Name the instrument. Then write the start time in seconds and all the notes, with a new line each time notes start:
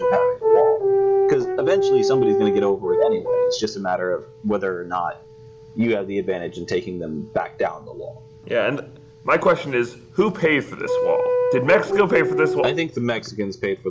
horn
0.00 B4
0.41 A4
0.79 G4
1.40 F#4
1.59 G4
2.83 A4
3.25 B4
3.61 A4
10.85 B4
11.65 A4
11.88 G4
12.08 F#4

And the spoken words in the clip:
of having a wall, because eventually somebody's going to get over it anyway. It's just a matter of whether or not you have the advantage in taking them back down the wall. Yeah, and my question is, who paid for this wall? Did Mexico pay for this wall? I think the Mexicans paid for